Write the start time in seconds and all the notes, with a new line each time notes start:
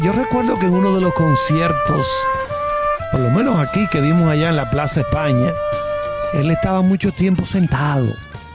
0.00 A4
0.71 B4
1.00 C5
1.49 D5
1.97 C5
2.48 D5
2.98 E5
4.97 D5
6.43 E5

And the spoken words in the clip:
Yo recuerdo que en uno de los conciertos, por lo menos aquí que vimos allá en la Plaza España, él estaba mucho tiempo sentado.